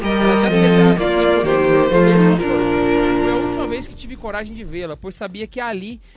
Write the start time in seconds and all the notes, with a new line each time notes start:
0.00 G3 G4 A#4 D#5
0.48 F3 C4 A4
0.95 A#3 F4 D5
1.43 D#3 G4 C5
1.90 F3 A3 F4
2.15 D#4
2.36 A#2 F3 D4 A#4